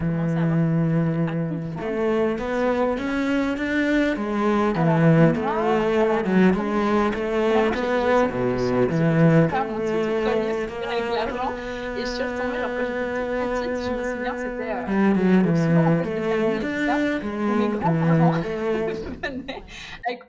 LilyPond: \new Staff \with { instrumentName = "cello" } { \time 4/4 \tempo 4 = 101 e2. a4 | b4 cis'4 d'4 gis4 | e4 a4. fis8 gis4 | a4 b4 b,4 e4 |
a2 ais4 b4~ | b1~ | b4 g8 fis8 e4 a4 | d'4 gis4 e4 a4 | }